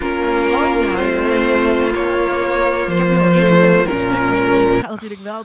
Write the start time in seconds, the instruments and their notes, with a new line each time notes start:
0.00 cello A#3, viola C#4, violin F4 A#4
0.95 cello A3, viola C4, violin C5
1.91 viola A#3, cello A#3, violin C#5
2.87 cello F3, violin C5
3.39 viola A3
3.85 cello A#2, viola C#4, violin A#4